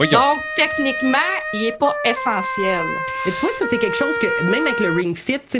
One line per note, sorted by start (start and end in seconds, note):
0.00 1.79 D#5
1.83 2.16 D5
2.16 3.60 C5
3.60 5.01 A#4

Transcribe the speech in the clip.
Donc, techniquement, il n'est pas essentiel. Mais tu vois, ça, c'est quelque chose que, même avec le Ring Fit, tu sais,